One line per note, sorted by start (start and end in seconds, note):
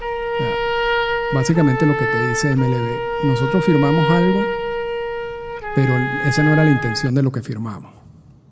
0.00 1.53 A#4
1.53 2.55 A4
2.57 5.61 A#4
5.61 7.10 G#4